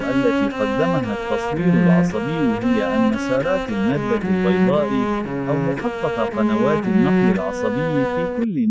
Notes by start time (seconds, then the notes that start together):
0.00 C#4
0.51 C4
1.04 A#3
1.57 F3
2.11 A#3
2.61 C4
3.13 C#4
3.43 C4
3.68 A#3
3.94 G#3
4.22 F#3
4.74 G#3
5.24 C#3
5.79 A#3
6.32 G#3
6.83 F#3
7.36 B3